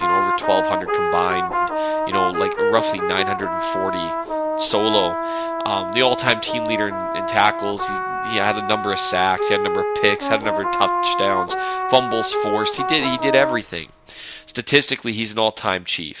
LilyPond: \new Staff \with { instrumentName = "trombone" } { \time 4/4 \tempo 4 = 141 f'4 dis'4 gis'4 fis'8 f'8 | dis'4 f'8 gis'8 ais'8 dis'8 gis'8 fis'8 | e'2 dis'4 e'4~ | e'2.~ e'16 dis'8.~ |
dis'16 e'2 fis'4.~ fis'16~ | fis'2 gis'2 | cis'8 dis'8 f'2 fis'4~ | fis'4 gis'4 fis'8 e'8 dis'4 | }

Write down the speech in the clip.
You know, over 1,200 combined. You know, like roughly 940 solo. Um, the all-time team leader in, in tackles. He, he had a number of sacks. He had a number of picks. Had a number of touchdowns. Fumbles forced. He did he did everything. Statistically, he's an all-time chief.